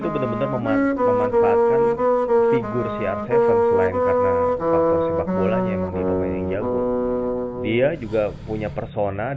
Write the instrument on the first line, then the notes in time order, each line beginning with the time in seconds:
bassoon
0.00 G#3
0.62 C#4
0.96 B3
1.31 A#3
1.96 B3
2.27 A#3
2.61 G#3
3.29 A#3
3.91 B3
4.58 E3
5.26 F#3
5.90 F#2
6.58 B2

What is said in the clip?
itu benar-benar memanfaatkan figur CR7 selain karena faktor sepak bolanya emang dia pemain yang jago. Dia juga punya persona